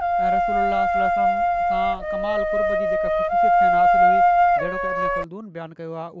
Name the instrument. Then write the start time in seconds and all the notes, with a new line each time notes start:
flute
0.00 F5
1.98 D#5
3.28 F5
4.58 C#5